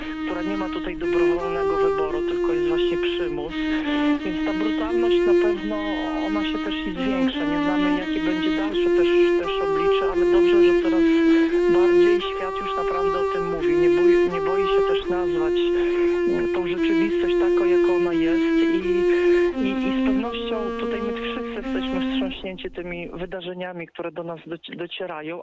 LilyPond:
\new Staff \with { instrumentName = "viola" } { \time 4/4 \tempo 4 = 86 dis'4. f'8 g'4 f'4~ | f'4 dis'8 d'8 dis'4 f'4 | dis'2 c'8 d'4 dis'8~ | dis'8 f'4 g'4 f'4 e'8~ |
e'8 f'4 g'2 f'8~ | f'8 g'4 f'2~ f'8 | e'8 f'4. e'4 f'4 | c'4 ais2 c'4 | }